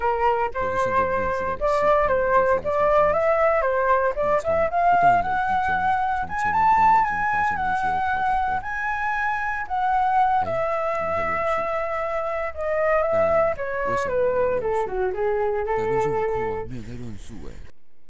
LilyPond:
\new Staff \with { instrumentName = "flute" } { \time 4/4 \tempo 4 = 115 ais'4 c''2 d''4 | c''4 d''4 e''4 c''4 | d''8 e''8 f''4 fis''2 | gis''8 a''4 gis''4 fis''4.~ |
fis''8 gis''2 fis''4. | e''1 | dis''4 e''4 cis''4 b'4 | a'8 fis'8 gis'4 a'2 | }